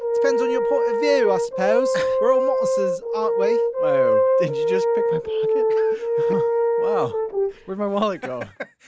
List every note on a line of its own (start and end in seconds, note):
0.00 1.50 A#4
1.51 3.01 C5
3.02 3.73 A#4
3.73 4.47 C5
4.47 5.22 A#4
5.24 5.99 A4
5.99 7.10 A#4
7.10 7.29 A4
7.32 7.51 G4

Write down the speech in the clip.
Depends on your point of view, I suppose. We're all monsters, aren't we? Whoa. Did you just pick my pocket? wow. Where'd my wallet go?